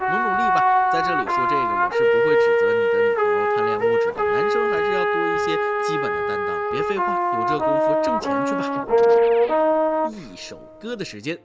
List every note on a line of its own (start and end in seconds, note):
0.00 1.26 F#4
1.27 1.90 F4
1.91 3.17 A#4
3.17 3.80 G#4
3.80 4.11 A#4
4.17 6.96 G#4
6.96 7.59 F4
7.59 8.22 D#4
8.23 8.86 C#4
8.89 9.48 A#3
9.48 10.11 D#4